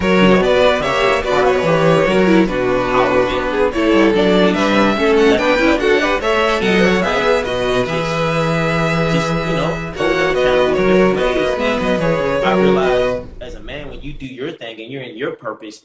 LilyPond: <<
  \new Staff \with { instrumentName = "violin" } { \time 4/4 \tempo 4 = 145 cis''4 d''4 e''4 d''8 cis''8~ | cis''2 b'2~ | b'4 cis''4 d''4 e''4~ | e''8 fis''8 g''4 fis''4 e''4 |
fis''4 e''4 dis''4 e''4~ | e''1 | fis''4 dis''4 cis''4 dis''4 | e''8 dis''8 cis''2 dis''4 | }
  \new Staff \with { instrumentName = "violin" } { \time 4/4 ais'4 b'4 cis''4 b'4~ | b'4 ais'4 fis'2~ | fis'8 gis'8 a'2 b'4 | a'4 b'4 a'8 b'8 cis''4 |
dis''8 cis''8 b'2.~ | b'1 | cis''4 b'4 ais'4 b'4~ | b'2 ais'4 b'4 | }
  \new Staff \with { instrumentName = "viola" } { \time 4/4 fis'2 g'4 fis'4 | g'4 fis'8 e'8 d'2~ | d'4 e'4 d'2 | cis'4 d'8 e'8 fis'8 g'8 a'4~ |
a'4 gis'4 fis'4 gis'4~ | gis'1 | fis'1 | b4 gis'4 fis'2 | }
  \new Staff \with { instrumentName = "cello" } { \time 4/4 fis4 b4 ais4 b4 | e4 fis4 b,2 | b4 a8 g8 fis4 g4 | a4 b8 cis'8 d'4 a4 |
fis4 b4 b,4 e4~ | e1 | ais4 b4 fis4 b8 ais8 | gis8 fis8 e8 cis8 fis4 b,4 | }
>>